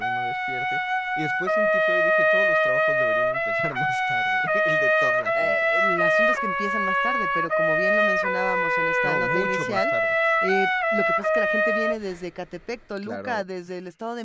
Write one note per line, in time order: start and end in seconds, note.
0.00 1.46 F#5
1.46 3.33 D#5
3.33 3.71 E5
3.75 4.47 F#5
4.47 5.22 D#5
5.25 5.97 E5
5.97 6.35 D#5
6.35 7.48 C#5
7.49 8.23 D#5
8.23 9.73 B4
9.74 10.48 E5
10.48 10.82 F#5
10.82 11.20 E5
11.23 11.98 D#5